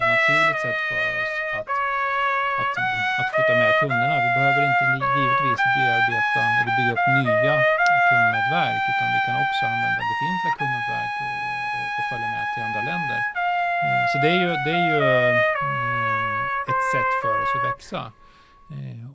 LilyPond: \new Staff \with { instrumentName = "trumpet" } { \time 4/4 \tempo 4 = 108 e''4 dis''2 cis''4~ | cis''4 fis''4 dis''4 f''4~ | f''4 cis''4 g''4 gis''4 | g''8 f''8 dis''4 f''4 g''4~ |
g''2 ais''4 gis''4~ | gis''1 | f''2 fis''8 f''8 dis''4 | cis''2 c''4 cis''4 | }